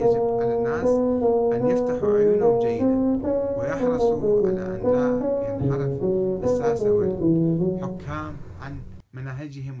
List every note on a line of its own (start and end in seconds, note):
0.00 0.80 A#3
0.81 1.21 B3
1.21 1.60 A#3
1.60 2.00 B3
2.01 2.40 G#3
2.40 2.79 A#3
2.79 3.19 C4
3.23 3.79 C#4
3.79 3.98 B3
3.98 4.18 A#3
4.21 4.40 G#3
4.40 4.80 F#3
4.83 5.20 B3
5.20 5.60 C#4
5.60 6.00 C#3
6.01 6.41 F#3
6.42 6.62 B3
6.62 6.79 A#3
6.79 6.99 G#3
6.99 7.19 F#3
7.20 7.59 E3
7.59 7.99 F#3